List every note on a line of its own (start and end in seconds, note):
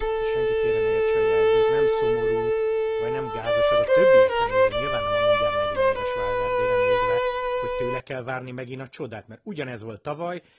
0.00 3.43 A4
3.45 3.86 D5
3.87 4.29 C5
4.29 4.49 A#4
4.49 4.70 C5
4.71 5.75 D5
5.75 5.95 C5
5.95 8.00 B4